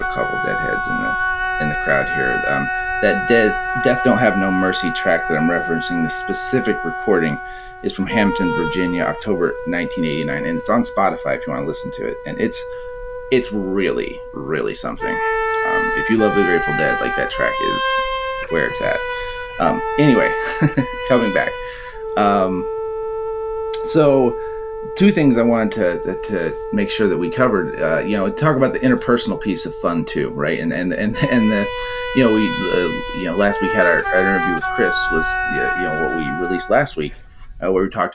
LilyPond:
\new Staff \with { instrumentName = "oboe" } { \time 4/4 \tempo 4 = 52 fis'1~ | fis'2. ais'4 | b'1~ | b'4 a'4 g'4 c''4 |
b'4 a'4 b'4 a'4~ | a'1~ | a'2. b'4~ | b'4 a'8 g'8 fis'2 | }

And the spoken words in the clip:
a couple deadheads in the in the crowd here, um, that death death don't have no mercy track that I'm referencing. The specific recording is from Hampton, Virginia, October 1989, and it's on Spotify if you want to listen to it. And it's it's really really something. Um, if you love the Grateful Dead, like that track is where it's at. Um, anyway, coming back. Um, so two things I wanted to to make sure that we covered. Uh, you know, talk about the interpersonal piece of fun too, right? And and and and the you know we uh, you know last week had our, our, interview with Chris was you know what we released last week uh, where we talked